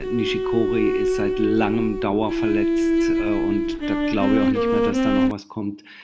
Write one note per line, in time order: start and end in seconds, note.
0.02 2.28 F#4
2.28 3.79 E4
3.80 4.18 D4
4.18 4.54 C4
4.54 4.92 A#3
4.92 5.30 C4